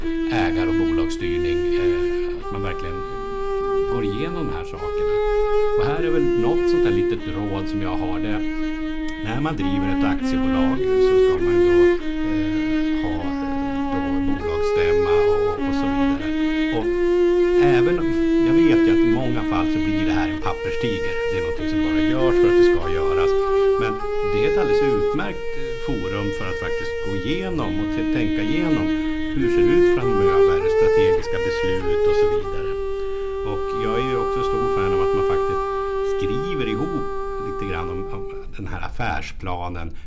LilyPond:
\new Staff \with { instrumentName = "viola" } { \time 4/4 \tempo 4 = 50 e'4 f'4 g'2 | gis'4 f'4 dis'2 | cis'8 c'8 fis'8 f'8 dis'4 cis'4 | gis'4 cis'8 dis'8 f'4 e'4 |
dis'4 ais'4 dis'8 f'8 g'4 | gis'4 ais'2 dis'4~ | dis'8 f'8 g'8 a'8 ais'8 gis'8 g'4~ | g'1 | }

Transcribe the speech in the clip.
ägar och bolagsstyrning. Eh, att man verkligen går igenom de här sakerna. Och här är väl något sånt här litet råd som jag har. Det, när man driver ett aktiebolag så ska man ju då eh, ha eh, då bolagsstämma och, och så vidare. Och även, jag vet ju att i många fall så blir det här en papperstiger. Det är någonting som bara görs för att det ska göras. Men det är ett alldeles utmärkt eh, forum för att faktiskt gå igenom och tänka igenom hur ser det ut framöver, strategiska beslut och så vidare. Och jag är ju också stor fan av att man faktiskt skriver ihop lite grann om, om, den här affärsplanen.